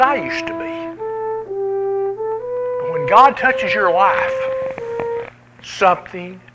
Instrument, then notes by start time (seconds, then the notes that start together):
horn
0.01 E4
0.97 A4
1.46 G4
2.16 A4
2.39 B4
3.37 C5
4.77 A#4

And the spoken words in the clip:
I used to be. But when God touches your life, something